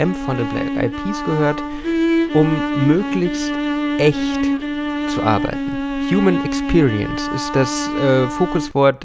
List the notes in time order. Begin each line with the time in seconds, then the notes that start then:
0.01 C#4
0.92 D4
1.84 E4
2.28 D4
2.99 C#4
3.24 D4
4.12 C#4
4.61 D4
5.50 C#4
6.86 D4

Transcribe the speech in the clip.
Am von den Black Eyed Peas gehört, um möglichst echt zu arbeiten. Human Experience ist das äh, Fokuswort,